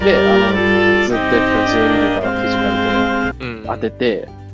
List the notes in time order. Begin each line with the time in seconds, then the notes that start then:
0.00 G3 G4 A#4 D5
0.54 F4 A4
1.10 C4 D#4 G4 D#5
1.65 A#3 D4
2.21 G#3 C4 C5 F5